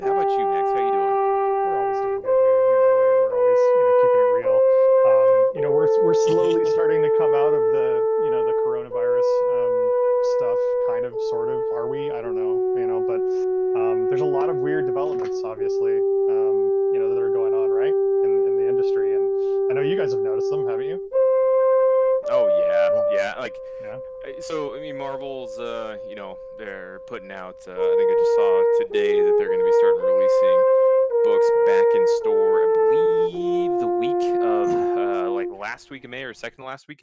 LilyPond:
\new Staff \with { instrumentName = "horn" } { \time 4/4 \tempo 4 = 54 g'2 c''4 b'4 | c''4 a'2. | b'2 a'4 fis'4~ | fis'2 g'2~ |
g'2. c''4 | d''4 c''2.~ | c''4 ais'4 gis'8 ais'8 c''4 | ais'4 a'4 f'2 | }